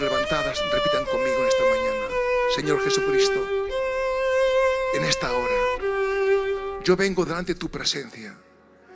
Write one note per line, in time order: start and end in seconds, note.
0.00 0.25 D5
0.25 0.52 D#5
0.55 1.05 D5
1.05 2.08 C5
2.08 2.61 B4
2.64 3.69 G4
3.69 5.27 C5
5.27 5.79 B4
5.79 6.84 G4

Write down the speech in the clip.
levantadas repitan conmigo en esta mañana. Señor Jesucristo, en esta hora, yo vengo delante de tu presencia.